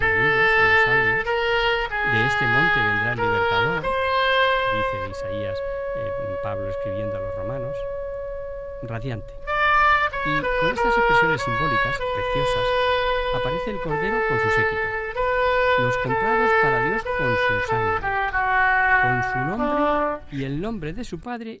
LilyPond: \new Staff \with { instrumentName = "oboe" } { \time 4/4 \tempo 4 = 95 a'2 ais'4 gis'4~ | gis'4 ais'4 c''2 | cis''1~ | cis''2. d''4 |
cis''8 b'8 ais'4 cis''4 b'4~ | b'2 a'2 | b'4. a'4. b'4 | a'8 g'8 fis'2 d'4 | }